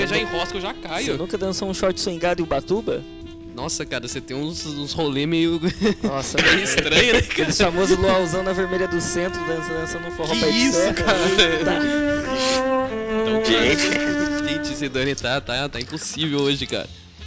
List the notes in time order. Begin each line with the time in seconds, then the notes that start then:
0.00 F4
0.64 E4
7.73 F4
10.30 E4
10.95 F4
11.60 D4
12.25 C4
12.89 A3
13.54 D4